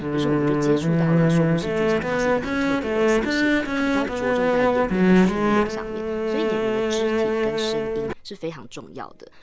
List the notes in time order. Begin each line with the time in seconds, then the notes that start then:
0.00 D3
0.81 E3
1.61 A3
2.02 B3
2.44 C#4
2.82 A3
3.24 D4
3.65 C#4
4.08 B3
4.89 F#3
5.28 G#3
5.66 A3